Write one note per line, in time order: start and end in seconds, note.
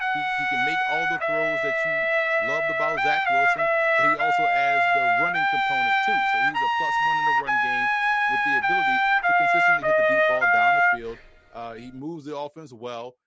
0.00 1.19 F#5
1.20 2.97 E5
2.97 3.26 G5
3.26 3.55 F5
3.57 4.16 E5
4.18 5.33 F5
5.33 6.52 G5
6.53 7.43 A#5
7.46 8.62 G#5
8.62 9.21 G5
9.22 9.82 F5
9.82 10.40 D#5
10.40 11.00 F5